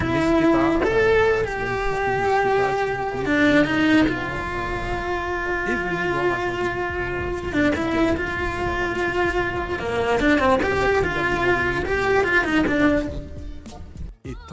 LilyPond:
\new Staff \with { instrumentName = "cello" } { \time 4/4 \tempo 4 = 147 e'2 a'4. g'8~ | g'1 | d'4 dis'4 f'2~ | f'1~ |
f'2~ f'8 d'8 e'4 | f'1 | ais4 d'8 c'8 g'4 f'4~ | f'4 g'4 f'8 dis'8 d'4 | }